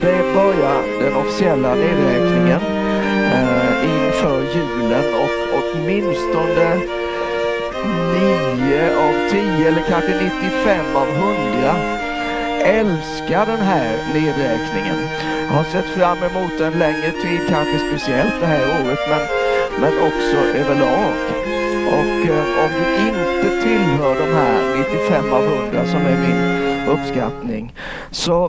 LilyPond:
<<
  \new Staff \with { instrumentName = "violin" } { \time 4/4 \tempo 4 = 70 c''2 d''4 dis''8 g''8 | f''8 dis''8 d''2 c''4 | d''4 dis''4 f''4 g''4~ | g''4 f''2 g''4~ |
g''2.~ g''8 gis''8 | ais''4 gis''8 g''8 f''4 g''4~ | g''4 gis''4 g''4 f''4 | e''4 dis''4 f''2 | }
  \new Staff \with { instrumentName = "violin" } { \time 4/4 g'4 gis'2 ais'4 | c''4 ais'2 c''4 | ais'4 c''4 ais'2 | c''2 ais'2~ |
ais'1~ | ais'4 dis''4 d''8 c''8 ais'4 | c''2 cis''8 c''4 ais'8 | c''2 gis'2 | }
  \new Staff \with { instrumentName = "viola" } { \time 4/4 dis'2 f'4 dis'8 d'8 | c'4 f'2.~ | f'4 g'4 f'4 dis'4~ | dis'2 d'4 dis'4~ |
dis'1 | f'4 dis'4 ais'8 gis'8 g'8 f'8 | dis'4 f'4. e'8 f'4 | g'4 gis'4 cis'2 | }
  \new Staff \with { instrumentName = "cello" } { \time 4/4 c'8 ais8 gis4 g8 f8 g4 | a4 ais2 a4 | ais4 c'4 d'4 dis'8 d'8 | c'8 ais8 gis4 ais4 dis4~ |
dis2. dis'4 | d'4 c'4 ais4 dis'8 d'8 | c'8 ais8 gis4 ais8 c'8 cis'4 | c'4 gis4 f4 cis4 | }
>>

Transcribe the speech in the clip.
det börjar den officiella nedräkningen eh, inför julen och åtminstone nio av tio eller kanske 95 av hundra älskar den här nedräkningen. Jag har sett fram emot den längre tid, kanske speciellt det här året, men, men också överlag. Och eh, om du inte tillhör de här 95 av 100 som är min uppskattning så